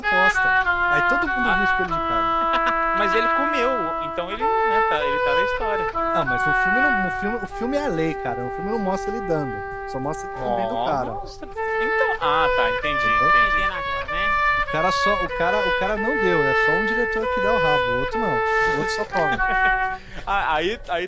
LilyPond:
\new Staff \with { instrumentName = "oboe" } { \time 4/4 \tempo 4 = 96 gis'8 fis'8 f'4 fis'4 e'4~ | e'2. a'4 | b'4 a'8 e'8 fis'2 | g'1~ |
g'2~ g'8 a'4 b'8~ | b'8 d''4. cis''8 d''4 cis''8~ | cis''8 b'4 a'2 b'8~ | b'4 a'4. g'8 fis'4 | }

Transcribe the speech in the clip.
aposta. Aí todo mundo ah. viu o espelho de carne. Mas ele comeu, então ele, né, tá, ele tá na história. Ah, mas no filme, no, no filme, o filme é a lei, cara. O filme não mostra ele dando. Só mostra ele comendo o cara. Mostra. Então, ah, tá, entendi, Entendeu? entendi. Entendendo agora, né? O cara só, o cara, o cara não deu, é só um diretor que dá o rabo, o outro não. O outro só come. Ah, aí, aí